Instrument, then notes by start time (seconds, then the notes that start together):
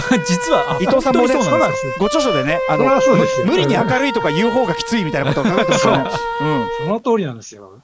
violin
0.00 B4
1.01 C5
2.01 D5
2.47 C5
3.46 A#4
5.45 C5
5.93 A#4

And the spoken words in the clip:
実はあ伊藤さんもねそうなんです。ご著書でねあの無理に明るいとか言う方がきついみたいなことを書かれてますよね。うん。その通りなんですよ。